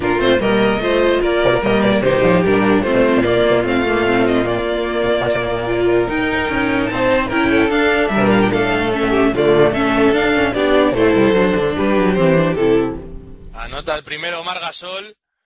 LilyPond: <<
  \new Staff \with { instrumentName = "violin" } { \time 4/4 \tempo 4 = 148 ais'8 c''8 dis''2 d''4 | dis''8 d''8 c''4 ais'4 c''4 | d''4 f''4. dis''8 d''4~ | d''2. g''4~ |
g''4 a''4 g''4 f''4 | e''8 f''16 g''16 f''4 e''4 d''4 | e''4 f''4 d''4 c''4~ | c''4 b'4 c''4 a'4 | }
  \new Staff \with { instrumentName = "violin" } { \time 4/4 f'4 ais'4 c''4 ais'4~ | ais'4 g'2 f'4~ | f'1~ | f'2 ais'2~ |
ais'4 c''4 ais'8 a'4. | ais'4 a'4. g'8 f'4 | a'2 g'4 a'4~ | a'4 g'2. | }
  \new Staff \with { instrumentName = "viola" } { \time 4/4 d'8 c'8 ais4 f'2 | ais4 dis'4 d'4 c'4 | ais4 c'8 ais8 c'4 ais4~ | ais2 f'4 dis'4~ |
dis'2 e'4 d'4~ | d'2 cis'4 a4 | cis'4 d'8 cis'8 d'4 e'4 | d'2 c'8 d'8 e'4 | }
  \new Staff \with { instrumentName = "cello" } { \time 4/4 ais8 a8 g4 a4 ais4 | g4 dis8 f8 g4 a4 | ais4 a2 ais4~ | ais2. dis'4 |
cis'4 c'4 cis'4 d'4 | g4 a2 d4 | a4 d'4 b4 a8 g8 | fis8 d8 g8 fis8 e4 c4 | }
>>